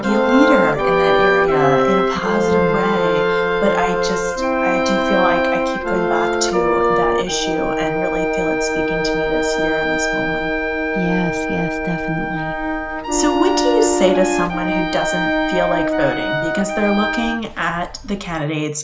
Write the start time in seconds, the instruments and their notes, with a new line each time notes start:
0.00 bassoon A3, horn C4, flute C5, oboe F5
0.72 bassoon B3, horn G4, flute D5, oboe G5
1.47 bassoon C4, flute C5, oboe E5
2.20 bassoon F3, horn A4, oboe F5
4.35 bassoon C4, horn E4
4.41 oboe G5
5.81 bassoon A3, horn F4, oboe F5
6.52 bassoon A#3, flute A#4, oboe D5
7.25 bassoon D#3, horn D#4, oboe G5
12.33 bassoon D#4
13.03 bassoon D4, horn F4, oboe A#5
14.13 oboe G#5
14.49 horn D#4, bassoon D#4, oboe G5
15.91 oboe F#5
16.68 oboe G5